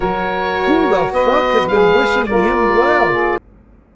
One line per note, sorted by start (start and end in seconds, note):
0.00 1.12 F#3
0.00 1.70 F#4
0.00 1.13 A#4
0.00 1.12 C#5
1.12 1.68 B3
1.12 2.26 B4
1.12 1.68 D#5
1.68 2.27 G#3
1.68 2.27 G#4
1.68 2.24 F5
2.25 3.38 A#3
2.25 3.38 F4
2.25 3.11 A#4
2.25 3.38 D5
3.11 3.38 G#4